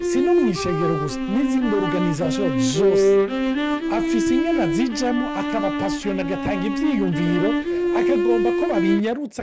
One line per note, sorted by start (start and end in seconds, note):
0.00 0.55 F4
0.55 1.08 G4
1.08 1.61 C4
1.61 2.16 D4
2.18 2.73 C4
2.74 3.28 G3
3.28 3.54 C4
3.54 3.80 D4
3.80 4.89 E4
4.91 6.00 D4
6.02 7.11 C#4
7.12 7.64 D4
7.64 8.73 F4
8.73 9.00 E4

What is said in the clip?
si no mu ishengero gusa n'izindi oruganizasiyo zose. Afise ingana zijyamo akaba pasiyona agatanga ibyiyumviro akagomba ko babinyarutse